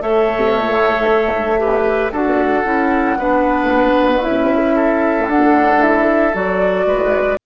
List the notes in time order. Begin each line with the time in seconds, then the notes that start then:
0.00 A3 A4 C#5 E5
1.57 G4 B4
2.11 D4 F#4 A4 F#5
2.64 C#4 E4
3.17 B3 D4 B4
4.21 C#4 E4 E5
4.75 A4
5.26 D4 F#5
5.78 E4 E5
6.33 F#3 F#4 D5
6.85 G#3 B4